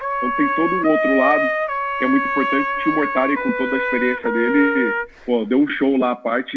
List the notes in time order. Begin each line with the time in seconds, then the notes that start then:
0.00 C#5
0.83 D#5
1.67 C#5
3.35 B4
4.24 A#4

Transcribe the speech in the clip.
Então tem todo um outro lado que é muito importante. E o Mortari, com toda a experiência dele, pô, deu um show lá à parte